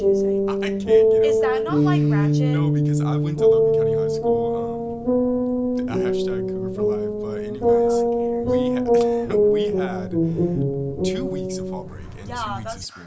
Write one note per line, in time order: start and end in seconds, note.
0.00 0.85 G3
0.86 1.68 A3
1.68 3.37 D3
3.38 4.22 A3
4.22 5.05 A#3
5.05 5.90 B3
5.92 6.76 F#3
6.76 7.60 G#3
7.61 8.45 A#3
8.45 8.85 B3
8.85 9.28 A#3
9.30 9.71 G#3
9.71 10.11 F#3
10.11 10.33 E3
10.38 10.55 F3
10.55 10.97 C#3
10.99 11.83 F#3